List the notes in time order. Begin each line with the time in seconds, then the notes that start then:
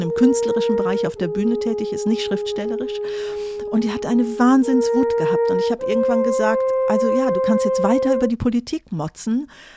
0.00 A#4
1.15 G#4
4.62 A#4
5.79 C5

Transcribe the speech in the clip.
im künstlerischen Bereich auf der Bühne tätig ist, nicht schriftstellerisch. Und die hat eine Wahnsinnswut gehabt. Und ich habe irgendwann gesagt, also ja, du kannst jetzt weiter über die Politik motzen,